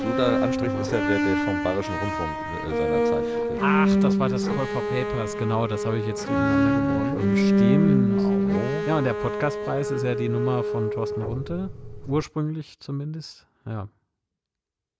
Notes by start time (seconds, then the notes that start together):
0.00 C4
0.90 D4
1.79 D#4
2.67 A#3
3.57 G3
4.49 G#3
6.25 C#4
7.19 G3
8.53 G#3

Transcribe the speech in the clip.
du da ansprichst, ist ja der, der vom Bayerischen Rundfunk äh, seiner Zeit. Äh, Ach, das war das Call for Papers, genau, das habe ich jetzt durcheinander mhm. geworfen. Stimmt. Genau. Ja, und der Podcastpreis ist ja die Nummer von Thorsten Runte. Ursprünglich zumindest, ja.